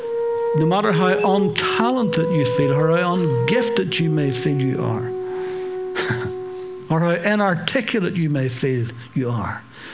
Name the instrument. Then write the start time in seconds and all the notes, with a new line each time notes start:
horn
0.00 A#4
0.79 G#4
1.55 F#4
1.96 B4
3.09 A#4
3.86 F#4